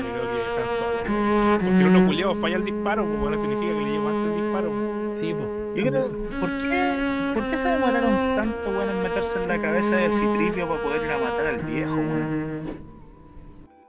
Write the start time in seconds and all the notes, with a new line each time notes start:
0.00 A#3
1.07 G#3
1.60 F#3
2.10 G#3
6.31 C#4
7.37 C4
8.44 A#3
9.48 G#3
10.53 A#3
11.60 D#3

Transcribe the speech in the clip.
Yo creo que Han Solo, weón. Porque el otro culiado falla el disparo, pues bueno, significa que le llegó antes el disparo, pues weón. sí, po. Yo creo, ¿por qué, ¿por qué se demoraron tanto, weón, en meterse en la cabeza de Citripio para poder ir a matar al viejo, weón?